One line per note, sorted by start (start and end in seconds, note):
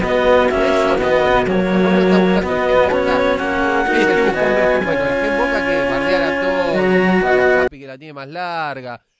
0.00 0.48 B3
0.00 0.51 B3
0.00 3.62 F#4
0.00 0.49 D#5
0.49 0.99 A#3
0.49 0.97 C#4
0.49 0.97 E5
0.97 1.45 B3
0.97 1.46 B3
0.97 1.46 D#5
1.46 2.42 F#3
1.46 2.42 A#3
1.46 2.43 C#5
2.42 2.90 B3
2.42 3.38 B3
2.42 2.91 D#5
2.91 3.85 C#4
2.91 3.37 C#5
3.37 3.86 A#3
3.37 4.33 F#5
3.62 3.85 G#4
3.85 4.10 D#4
3.85 4.80 F#4
3.85 4.34 A#4
4.11 4.33 C#4
4.33 4.81 B3
4.33 4.82 D#5
4.33 6.74 G#5
4.83 6.72 C#4
4.83 6.74 F4
4.83 7.22 C#5
6.72 7.20 F#3
6.72 7.68 F#4
6.72 7.22 A#5
7.21 7.68 B3
7.21 7.68 D#5
7.21 7.68 F#5